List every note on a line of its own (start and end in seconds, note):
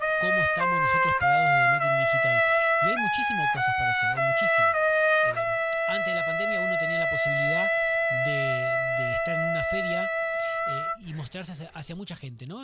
0.00 0.59 D#5
0.60 1.19 C5
1.20 1.80 F5
1.80 2.96 E5
2.96 3.55 G#5
3.56 4.15 F#5
4.16 4.73 E5
4.73 5.32 D#5
5.35 10.99 E5